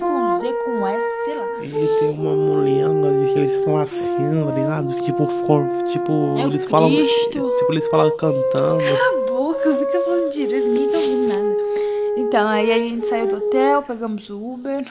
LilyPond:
\new Staff \with { instrumentName = "horn" } { \time 4/4 \tempo 4 = 139 f'4 ais'2. | a'4 g'2.~ | g'4 f'4 dis'4 f'4~ | f'2. fis'8 gis'8 |
ais'4 b'4 ais'4 c''4~ | c''2 cis''2 | gis'1~ | gis'4 ais'4 gis'8 g'8 gis'4 | }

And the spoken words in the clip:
com Z com S, sei lá. E tem uma mulher de eles falam assim, tá ligado? Tipo, tipo, É eles falam. Cristo. Tipo, eles falam cantando. Cala a boca, fica falando direito, ninguém tá ouvindo nada. Então, aí a gente saiu do hotel, pegamos o Uber,